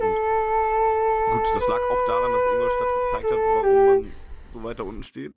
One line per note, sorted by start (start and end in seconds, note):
0.00 1.59 A4
1.59 3.19 B4
3.23 3.62 A4
3.62 4.02 G4